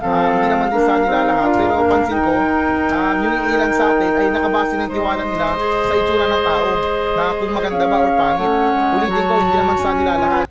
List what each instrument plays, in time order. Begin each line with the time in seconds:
0.00 bassoon F3, clarinet C4, oboe A4, flute F5
0.70 bassoon A#3, clarinet D4, oboe A#4
1.06 bassoon C4, clarinet D#4
1.39 bassoon D4, clarinet F4
1.73 bassoon A#3, clarinet D4
2.08 bassoon D#4, clarinet D#4, flute G5
3.49 bassoon D#3
4.88 bassoon G#3, oboe C5, flute D#5
5.57 clarinet G#4
7.69 bassoon C#4, oboe C#5, flute F5
8.36 bassoon A3, clarinet C#4, flute F#5
8.75 bassoon G#3
9.06 bassoon F#3, clarinet F#4, flute A5
9.77 bassoon C#4, flute G#5
10.12 clarinet F4
10.31 oboe B4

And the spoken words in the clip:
um, hindi naman din sa nila lahat pero pansin ko um, yung iilan sa atin ay nakabase na yung tiwala nila sa itsura ng tao na kung maganda ba or pangit. Ulitin ko, hindi naman sa nila lahat